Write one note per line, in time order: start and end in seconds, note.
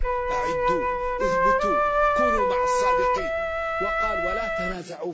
0.02 1.19 B4
1.19 1.58 C5
1.59 2.37 D5
2.37 3.16 B4
3.16 4.74 E5